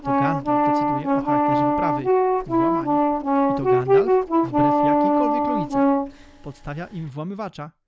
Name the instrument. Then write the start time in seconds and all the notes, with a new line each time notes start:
saxophone
0.00 C#4
0.42 D4
1.01 C#4
1.22 D4
2.01 F#4
2.46 E4
2.82 D4
3.21 C#4
3.62 F#4
3.85 G4
4.03 F#4
4.27 E4
4.49 D4
5.68 C#4